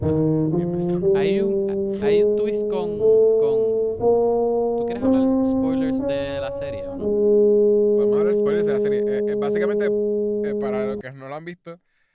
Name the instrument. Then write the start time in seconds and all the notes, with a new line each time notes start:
tuba
0.01 D#3
0.51 F3
1.01 G3
1.99 G#3
2.98 A3
4.00 A#3
5.01 C4
5.99 C#4
7.00 G#3